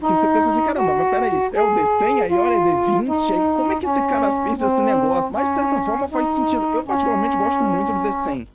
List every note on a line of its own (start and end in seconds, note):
0.01 0.74 D#4
0.74 1.50 F#4
1.53 2.26 G#4
2.26 3.02 F4
3.05 3.80 D#4
3.80 4.56 C#4
4.56 5.31 C4
5.31 6.07 C#4
6.08 6.83 D#4
6.83 8.35 C#4